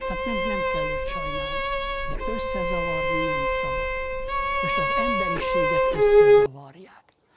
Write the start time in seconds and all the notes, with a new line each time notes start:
0.00 C5
1.07 C#5
2.19 C5
4.28 C#5
5.40 C5
5.95 G#4